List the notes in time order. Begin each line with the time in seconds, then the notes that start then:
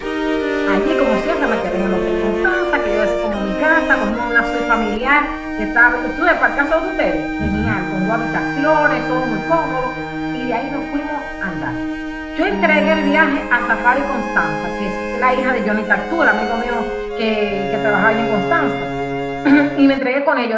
0.00 D#4 G4 A#4 D#5
0.40 D4
0.83 C4 C5
1.24 A#3
1.66 A3 F4
2.48 A#3 A#4 D5
3.32 C4 D#4 D#5
4.15 A#3 D4 F5
4.99 D#4 G5
7.50 D#3
10.82 D#4
12.49 G3 A#5
13.34 G#3 C5 G#5
15.84 F#5
16.65 G#4
17.08 C#5 F5
17.50 C#3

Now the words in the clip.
Allí, como siempre, me quedé en el Hotel Constanza, que yo es como mi casa, cogimos una suite familiar que estaba, estuve para el caso de ustedes, genial, con dos habitaciones, todo muy cómodo, y de ahí nos fuimos a andar. Yo entregué el viaje a Safari Constanza, que es la hija de Johnny Tactu, el amigo mío que, que trabajaba allí en Constanza, y me entregué con ellos.